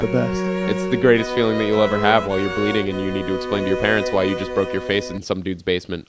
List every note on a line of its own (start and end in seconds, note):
0.00 1.14 F#3
0.00 1.72 F#4
0.00 1.13 A#4
0.00 1.14 C#5
1.14 1.43 B3
1.14 2.29 B4
1.14 1.71 D#5
1.44 1.73 A#3
1.71 2.31 G#3
1.71 2.30 G#4
1.71 2.28 E5
2.28 2.87 A#3
2.28 5.18 F#4
2.28 2.87 C#5
2.28 2.86 F#5
2.87 5.18 B3
2.87 5.18 B4
2.87 5.18 D#5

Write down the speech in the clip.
the best. it's the greatest feeling that you'll ever have while you're bleeding and you need to explain to your parents why you just broke your face in some dude's basement.